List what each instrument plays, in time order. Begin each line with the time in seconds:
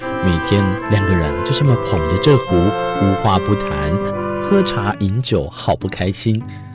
0.00 bassoon C4, clarinet E4, oboe G4, flute C5
0.40 bassoon B3
0.80 bassoon A3, oboe A4
1.24 clarinet F4, oboe B4
1.62 bassoon E3, clarinet G4, oboe C5
2.46 bassoon F3, clarinet A4, flute F5
3.28 bassoon G3, clarinet G4, flute D5
4.12 clarinet F4, oboe B4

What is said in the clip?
每天两个人啊，就这么捧着这壶，无话不谈，喝茶饮酒，好不开心。